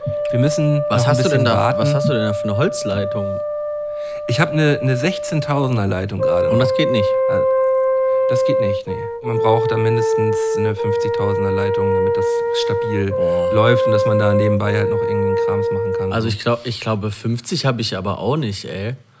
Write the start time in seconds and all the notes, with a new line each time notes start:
0.00 D5
6.18 C5
8.86 A#4
9.23 A4
10.76 A#4
13.09 C5
14.64 A#4